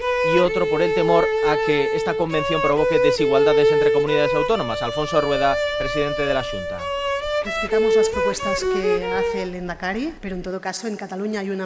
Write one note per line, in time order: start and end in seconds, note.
0.00 0.45 B4
0.46 2.27 A4
2.29 2.75 C#5
2.76 3.17 B4
3.17 4.06 A4
4.06 4.51 B4
4.53 6.78 D5
6.78 7.22 C#5
7.22 7.44 D5
7.45 7.68 E5
7.70 8.12 A4
8.12 8.35 B4
8.38 8.60 C#5
8.60 8.82 F#4
8.82 9.01 G#4
9.01 9.46 A#4